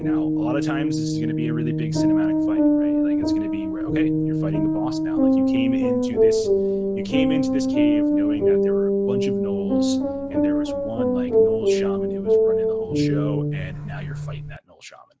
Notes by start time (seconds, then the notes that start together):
0.00 D#3
1.94 D#4
2.56 D4
3.22 D#4
3.88 D#3
4.53 D#4
5.16 C4
5.81 B3
6.15 A3
6.44 G3
7.11 C4
7.73 D4
8.39 G3
9.68 C4
10.00 C#4
10.33 D4
10.65 C#4
10.97 B3
11.31 A3
11.62 G3
12.24 A3
12.90 D3